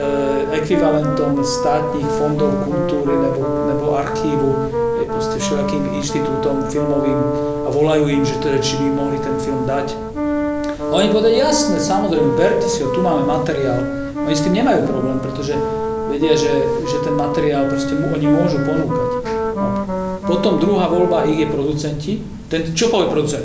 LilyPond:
\new Staff \with { instrumentName = "bassoon" } { \time 4/4 \tempo 4 = 89 a4 d'8 c'8 b4 a8 g8 | f8 e8 d4 a4 ais8 a8 | g4 a4 d2 | a2. d'4 |
d4 d'4 ais4 b4 | cis'4 d'4 gis4 a4 | ais4 b4 cis'4 d'8 cis'8 | b8 a8 g8 fis8 g4 a4 | }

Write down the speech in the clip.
ekvivalentom státnych fondov kultúry nebo, nebo archívu, proste všelakým inštitútom filmovým a volajú im, že teda, či by mohli ten film dať. A oni povedali, jasné, samozrejme, berte si ho, tu máme materiál. Oni s tým nemajú problém, pretože vedia, že, že ten materiál proste mu, oni môžu ponúkať. No. Potom druhá voľba ich je producenti, ten, čo povie producent?